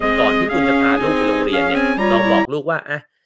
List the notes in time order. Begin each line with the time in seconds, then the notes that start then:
0.00 G#3 C4 G#4 D#5
0.48 C#4 F5
0.95 C4 D#4 G#5
1.49 C#4 F5
1.73 C4 G#5
1.96 G3 F4 C#5 A#5
2.24 E4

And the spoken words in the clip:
ก่อนที่คุณจะพาลูกไปโรงเรียนเนี่ย ลองบอกลูกว่าอะ